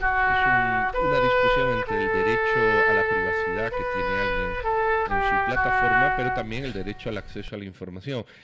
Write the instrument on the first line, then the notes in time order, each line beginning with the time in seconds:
oboe
0.00 F#4
0.93 B4
1.87 A4
3.71 B4
4.63 A4
5.09 G4
5.54 F#4